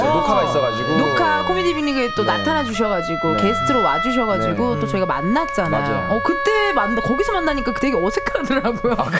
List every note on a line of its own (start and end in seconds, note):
0.02 1.81 C#5
1.81 2.72 D#5
2.73 4.55 E5
4.55 9.09 C#5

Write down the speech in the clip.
어. 녹화가 있어가지고. 녹화 코미디 빅리그에 또 네. 나타나 주셔가지고 네. 게스트로 와주셔가지고 네. 또 저희가 만났잖아요. 맞아요. 어 그때 만 거기서 만나니까 되게 어색하더라고요.